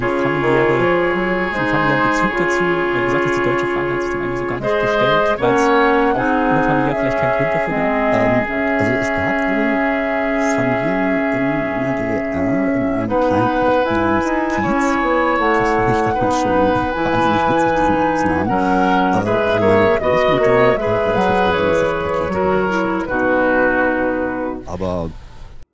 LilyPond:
<<
  \new Staff \with { instrumentName = "flute" } { \time 4/4 \tempo 4 = 78 cis''2 c''4 cis''4~ | cis''2 dis''4 fis''4~ | fis''4 e''4 dis''4 e''4~ | e''1~ |
e''4 fis''4 gis''2 | fis''2 gis''2 | fis''4 e''4 dis''4 e''8 fis''8 | cis''2 b'2 | }
  \new Staff \with { instrumentName = "oboe" } { \time 4/4 gis'1~ | gis'2 c''4 cis''4 | gis'1~ | gis'1~ |
gis'4 b'2 cis''4~ | cis''4 b'2. | ais'4 b'8 cis''8 dis''8 cis''8 b'4~ | b'4 ais'4 fis'2 | }
  \new Staff \with { instrumentName = "clarinet" } { \time 4/4 f'2 dis'4 f'4~ | f'2 gis'4 cis'4 | dis'4 cis'4 c'4 cis'4~ | cis'1~ |
cis'4 dis'4 e'2~ | e'4 dis'4 e'4 dis'4 | cis'4 gis'4 fis'4 gis'4~ | gis'4 fis'8 e'8 dis'2 | }
  \new Staff \with { instrumentName = "bassoon" } { \time 4/4 cis8 dis8 f8 fis8 gis4 cis4~ | cis2 gis4 ais4 | c'4 cis'4 gis4 cis4~ | cis1 |
cis'4 b4 e'8 dis'8 cis'8 b8 | a4 b4 e2 | fis4 gis8 ais8 b8 ais8 gis8 fis8 | e4 fis4 b,2 | }
>>